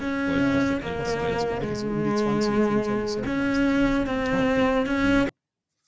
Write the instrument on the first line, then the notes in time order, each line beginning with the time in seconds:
cello
0.00 C#4
0.81 A#3
1.61 G#3
3.25 C#4
4.06 C4
4.86 C#4